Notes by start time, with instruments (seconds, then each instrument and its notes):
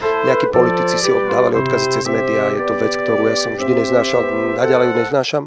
0.00 tuba A3, trombone E4, horn A4, trumpet C5
0.25 horn B4
0.51 tuba F3, trombone A4, horn C5, trumpet D5
1.02 tuba G3, trombone G4, horn B4
1.27 trombone F4
1.53 tuba C3, trombone E4, horn G4, trumpet C5
2.04 tuba C4, trombone G4, horn C5, trumpet E5
2.55 tuba B3, horn D5, trumpet D5
3.58 tuba C4, horn C5, trumpet E5
4.11 tuba B3
4.60 tuba A3, trombone A4, trumpet F#5